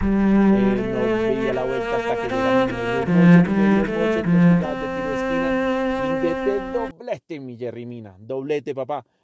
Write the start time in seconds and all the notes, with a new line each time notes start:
0.01 G3
0.77 A3
1.53 A#3
2.30 C4
2.70 A#3
3.06 F3
3.46 G3
3.85 A3
4.25 F3
4.62 C4